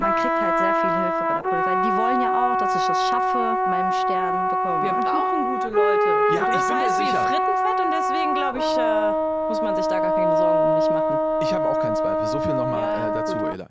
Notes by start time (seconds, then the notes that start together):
0.00 E4
1.43 F#4
5.72 G#4
6.40 F#4
8.56 D#4